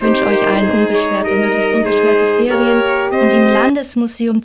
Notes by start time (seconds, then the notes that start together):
0.00 C4 D#4 G4 C5
0.26 A#3
0.60 G#3 G#4
0.93 C#5
1.23 G3 A#4 D#5
1.83 G#3 G#4 C5
2.48 A#3 G4 A#4 C#5
3.10 C4 C5 D#5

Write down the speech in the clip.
wünsche euch allen unbeschwerte, möglichst unbeschwerte Ferien. Und im Landesmuseum